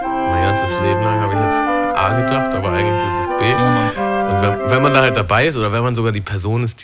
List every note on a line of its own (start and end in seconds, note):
0.00 0.68 C3
0.00 0.63 E4
0.00 1.30 C5
0.00 0.67 G5
0.63 1.30 F3
0.63 0.96 F4
0.63 1.34 A5
1.02 1.29 E4
1.29 1.63 A3
1.29 1.94 D4
1.29 1.94 D5
1.29 1.65 G5
1.65 1.97 B3
1.65 1.98 F5
1.94 2.62 C4
1.94 2.59 G4
1.94 2.61 E5
2.61 3.26 F3
2.61 3.60 F4
2.61 3.27 C5
2.61 3.26 A5
3.26 3.91 B3
3.26 3.94 D5
3.26 3.91 G5
3.60 3.93 D4
3.94 4.58 G3
3.94 5.25 G4
3.94 4.24 C5
3.94 4.55 F5
4.24 4.57 B4
4.55 5.23 C4
4.55 5.24 C5
4.55 5.20 E5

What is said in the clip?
mein ganzes Leben lang habe ich jetzt A gedacht, aber eigentlich ist es B. Ja, Mann. Und wenn, wenn man da halt dabei ist oder wenn man sogar die Person ist,